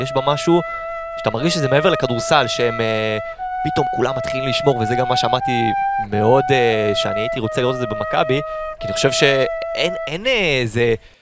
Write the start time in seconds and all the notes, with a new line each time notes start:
0.00 E5
1.36 D#5
2.00 E5
3.36 F#5
4.04 E5
4.71 F#5
5.39 G5
6.10 F#5
6.71 E5
7.41 D#5
8.78 E5